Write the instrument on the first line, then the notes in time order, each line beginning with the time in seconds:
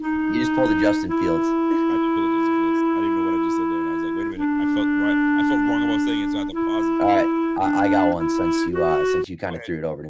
clarinet
0.00 D#4
1.07 E4
4.36 D4
6.52 E4
7.59 D4
8.16 E4
8.71 F#4